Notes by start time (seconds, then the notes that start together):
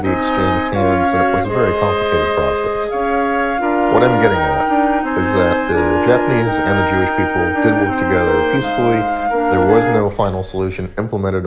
0.00 C4 D#4 D#5 G#5
0.72 C#4 F4 C#5 F5
1.11 F#4
1.43 G#3 G#4 C5 D#5
2.89 C#4 C#5 F5
3.57 D4 F4 A#4
4.31 D#4 G5
4.68 D4
5.02 C4 C5 G#5
5.72 D4 F4 A#4
6.44 D#4 G5
7.53 D4
7.87 C4 C5
8.23 A#3
8.60 G#3 F5
9.29 A#3 D4 A#4
9.68 G#4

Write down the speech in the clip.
be exchanged hands, and it was a very complicated process. What I'm getting at is that the Japanese and the Jewish people did work together peacefully. There was no final solution implemented